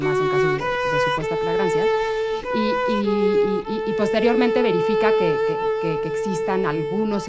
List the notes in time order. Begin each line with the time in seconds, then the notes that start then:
0.01 F#4
0.59 B4
1.21 A4
2.44 B4
3.03 G#4
3.64 A4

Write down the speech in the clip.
más en casos de, de supuesta flagrancia. Y, y- y- y- posteriormente verifica que, que- que- que existan algunos